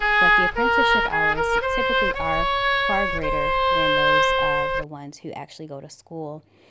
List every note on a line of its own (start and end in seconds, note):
0.00 0.52 G#4
0.55 1.09 A#4
1.11 1.35 G#4
1.35 1.61 A#4
1.61 2.14 C5
2.14 3.21 C#5
3.21 4.82 C5